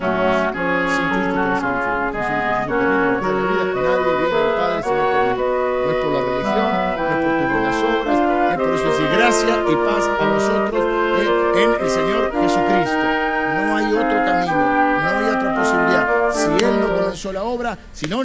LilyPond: <<
  \new Staff \with { instrumentName = "flute" } { \time 4/4 \tempo 4 = 112 fis'4 cis''4 a'4 gis'4 | dis''4 cis''2 dis''4 | e''4 fis''4 dis''2 | e''4 g''2 f''4 |
dis''2 d''4 dis''4 | c''4 d''4 dis''4 f''4 | g''2 f''4 g''4 | dis''2 d''4 dis''8 d''8 | }
  \new Staff \with { instrumentName = "oboe" } { \time 4/4 cis'4 gis'4. fis'8 f'4 | gis'4 fis'4 ais'4 b'4~ | b'4 cis''4 b'2~ | b'2 c''4. b'8 |
c''2 ais'2 | c''4. ais'8 c''4 ais'4~ | ais'2 gis'4 g'4~ | g'4 f'4. g'16 a'16 ais'4 | }
  \new Staff \with { instrumentName = "clarinet" } { \time 4/4 a4 cis'2. | b4 cis'4 fis'2 | gis'4 fis'2. | b4 e'2 f'4 |
g'4 f'2 g'4 | f'2 g'4 f'4 | dis'2. d'4 | c'2 ais8 d'8 g'4 | }
  \new Staff \with { instrumentName = "bassoon" } { \time 4/4 fis4 f4 fis4 cis4 | gis4 ais4 fis4 b4 | ais8 gis8 ais4 b2 | g8 fis8 e4 a4 d'4 |
c'8 ais16 c'16 a4 ais8 gis8 g4 | a4 ais4 c'4 d'4 | dis'2 c'4 b4 | c'4 a4 ais8 a8 g8 f8 | }
>>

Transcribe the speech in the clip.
te lo dije. Sin Cristo te vas al infierno. Jesús dijo, yo soy el camino, la verdad y la vida. Nadie viene al Padre si no es por mí no es por la religión, no es por tus buenas obras, eh, por eso dice gracia y paz a vosotros eh, en el Señor Jesucristo. No hay otro camino, no hay otra posibilidad. Si Él no comenzó la obra, si no